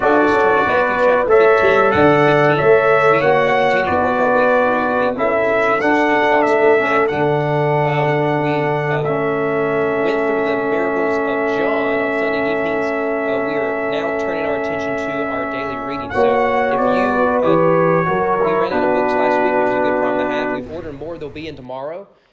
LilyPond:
<<
  \new Staff \with { instrumentName = "trumpet" } { \time 4/4 \tempo 4 = 93 d''2 e''4 fis''4 | e''4 fis''4 d''2 | e''4 fis''4 e''4 fis''4~ | fis''2 e''2~ |
e''1~ | e''1~ | e''4 fis''4 d''4 cis''4~ | cis''4 b'2. | }
  \new Staff \with { instrumentName = "horn" } { \time 4/4 a'4 b'4 cis''4 d''4 | cis''2 b'2 | a'1~ | a'1~ |
a'1~ | a'1~ | a'4 cis''4. b'4. | ais'4 fis'2. | }
  \new Staff \with { instrumentName = "trombone" } { \time 4/4 fis'2 a'2~ | a'4 fis'2. | e'4 d'4. cis'8 d'4~ | d'2 cis'2~ |
cis'1~ | cis'1~ | cis'4 fis'2 g'4 | fis'8 e'8 d'2. | }
  \new Staff \with { instrumentName = "tuba" } { \time 4/4 d'8 cis'8 b4 a8 g8 d4 | a4 ais4 b2 | cis'4 d'4 a4 d4~ | d2 a2~ |
a1~ | a1~ | a4 ais4 b4 e4 | fis4 b2. | }
>>